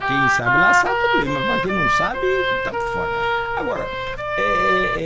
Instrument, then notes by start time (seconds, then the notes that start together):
oboe
0.00 G4
0.44 F4
0.85 A#4
1.25 C5
1.67 D5
2.13 C5
2.72 A#4
3.75 C5
4.17 D5